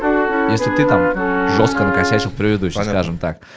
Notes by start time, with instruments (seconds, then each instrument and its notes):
0.00 bassoon D4, clarinet F#4, oboe F#4, flute A4
0.28 bassoon C#4, clarinet E4
0.56 bassoon B3, clarinet D4, oboe G#4, flute B4
0.86 oboe F4
1.13 bassoon F#3, clarinet C#4, oboe F#4, flute A4
1.72 bassoon C#3, oboe F4, flute G#4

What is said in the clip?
если ты там жестко накосячил предыдущий, Понятно. скажем так.